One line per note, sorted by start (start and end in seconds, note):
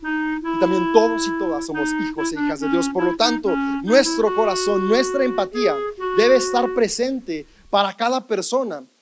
0.00 0.41 D#4
0.41 1.68 E4
1.71 2.13 D#4
2.15 2.32 E4
2.32 2.53 D4
2.58 2.95 C#4
2.95 3.16 E4
3.18 3.39 D#4
3.43 3.83 C#4
3.83 4.02 D#4
4.02 4.22 E4
4.22 5.50 F#4
5.51 5.93 G#4
5.97 6.82 F#4